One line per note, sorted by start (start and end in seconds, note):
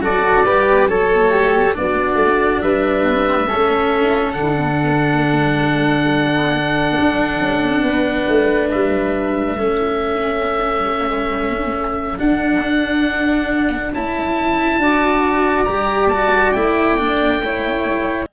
0.00 0.43 F#3
0.00 0.44 F#4
0.00 0.45 A4
0.00 0.89 D5
0.45 0.87 G3
0.45 0.88 G4
0.45 0.88 B4
0.87 1.74 F#3
0.87 1.73 A4
0.87 1.30 A4
0.87 1.74 C#5
1.30 1.74 G4
1.73 2.14 B3
1.73 3.47 D4
1.73 2.62 F#4
1.73 2.61 D5
2.14 2.58 A3
2.61 3.49 G3
2.61 3.47 B4
2.61 4.33 E5
3.47 4.34 A3
3.47 4.35 C#4
3.47 7.82 A4
4.33 6.95 D3
4.33 9.57 D4
4.33 8.67 F#5
6.99 7.39 D4
7.39 7.81 C#4
7.81 8.25 B3
7.81 9.60 B4
8.28 8.71 A3
8.70 9.57 G3
8.70 12.18 E5
9.57 12.17 A3
9.57 12.18 C#4
9.57 14.82 A4
12.18 13.92 D4
12.18 13.93 F#5
13.92 14.77 C#4
13.92 14.80 E4
13.92 15.64 A5
14.77 15.64 D4
14.77 15.67 F#4
14.77 17.42 D5
15.64 16.54 G3
15.64 16.11 G4
15.64 16.08 A#5
16.08 16.54 F#4
16.08 16.52 A5
16.52 18.26 A3
16.52 16.97 E4
16.52 18.26 G5
16.97 17.41 D4
17.43 18.26 E4
17.43 18.26 C#5